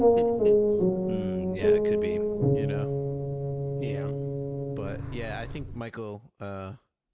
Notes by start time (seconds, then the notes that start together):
0.00 A#3
0.38 G#3
0.79 F#3
1.61 G#3
2.41 C#3